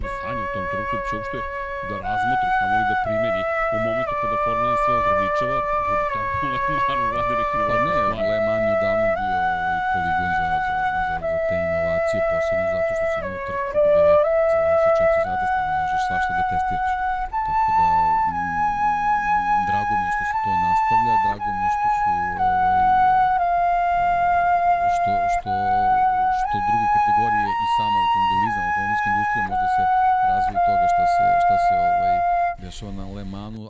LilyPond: \new Staff \with { instrumentName = "flute" } { \time 4/4 \tempo 4 = 59 cis''2 fis''4 e''4 | d''2 cis''4 d''4 | e''4 fis''2 e''4~ | e''4 cis''8 d''8 e''4 fis''4~ |
fis''4 a''4 gis''2 | a''4 gis''4 fis''4 f''4~ | f''4 fis''4 gis''4 ais''4 | gis''4 fis''4 f''2 | }